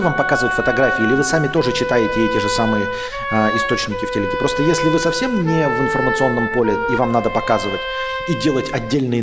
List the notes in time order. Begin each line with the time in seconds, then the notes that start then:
0.00 F#4
1.56 B4
3.11 C#5
3.90 B4
5.45 A4
6.62 A#4
7.00 C5